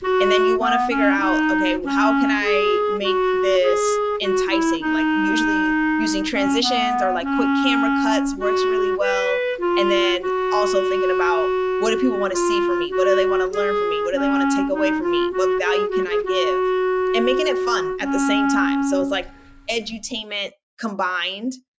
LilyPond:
\new Staff \with { instrumentName = "clarinet" } { \time 4/4 \tempo 4 = 100 fis'4 b8 cis'8 dis'4 cis'4 | gis'4 fis'4 gis'4 fis'8 e'8 | dis'2~ dis'8 cis'8 b4 | cis'2 fis'4 b'4 |
f'4 fis'2.~ | fis'8 f'4 fis'4 gis'4 cis'8~ | cis'8 dis'8 f'8 fis'8 gis'8 fis'16 gis'16 fis'4~ | fis'2 cis'2 | }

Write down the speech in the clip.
and then you want to figure out okay how can i make this enticing? Like usually using transitions or like quick camera cuts works really well. And then also thinking about what do people want to see from me? What do they want to learn from me? What do they want to take away from me? What value can i give? And making it fun at the same time. So it's like edutainment combined